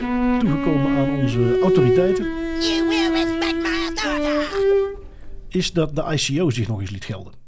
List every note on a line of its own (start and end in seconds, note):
0.00 0.45 B3
0.45 1.32 C#4
1.32 2.20 F#4
2.20 3.99 E4
4.03 4.47 D4
4.50 4.95 G4